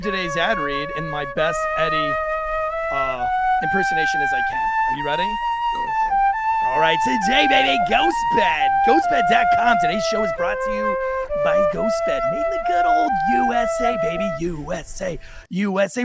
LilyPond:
\new Staff \with { instrumentName = "flute" } { \time 4/4 \tempo 4 = 133 cis''2. dis''4~ | dis''2 e''4 fis''4 | g''2 a''4 ais''4~ | ais''4 a''8 g''8 a''2 |
g''4 f''8 g''8 ais''4 g''4 | f''2 e''4 c''4~ | c''4 d''4 e''2 | f''4 g''4 e''2 | }